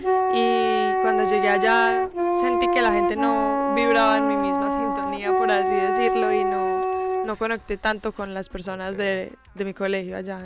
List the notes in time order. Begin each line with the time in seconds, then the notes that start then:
0.00 F#4
2.11 F4
3.11 C#4
5.21 F#4